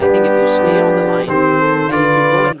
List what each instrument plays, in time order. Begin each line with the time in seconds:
0.00 tuba G3, trombone B3, horn D4, trumpet G4
0.62 tuba F3
1.27 tuba D#3, trombone C4, horn G4, trumpet C5
1.59 horn A4
1.89 tuba D3, trombone F4, horn B4, trumpet D5